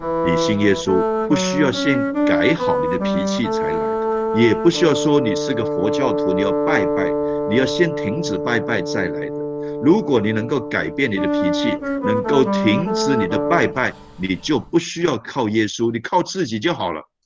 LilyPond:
\new Staff \with { instrumentName = "bassoon" } { \time 4/4 \tempo 4 = 140 e2 a4 fis4 | cis'4 d'4 b4 g4 | a2. d4~ | d1~ |
d1~ | d1~ | d2 d'4. cis'8 | b8 a8 g4 a4 d4 | }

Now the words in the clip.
你信耶稣。不需要先改好你的脾气才来的，也不需要说你是个佛教徒，你要拜拜，你要先停止拜拜再来的。如果你能够改变你的脾气，能够停止你的拜拜，你就不需要靠耶稣，你靠自己就好了。